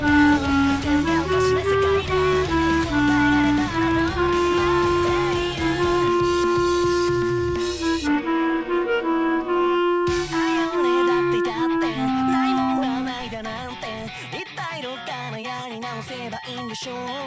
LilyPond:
\new Staff \with { instrumentName = "clarinet" } { \time 4/4 \tempo 4 = 146 d'4 cis'4 d'8 e'8 fis'4 | g'4 fis'4 e'4 d'4~ | d'4 e'4 f'2~ | f'4. e'8 f'2~ |
f'2. e'8 d'8 | e'4 f'8 ais'8 e'4 f'4~ | f'4 e'4 f'2 | e'4 c'2. | }